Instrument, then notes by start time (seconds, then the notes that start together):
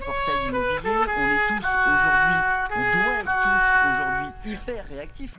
oboe
0.00 C#5
0.52 B4
0.84 A4
1.06 G#4
1.62 F#4
2.69 G#4
3.25 F#4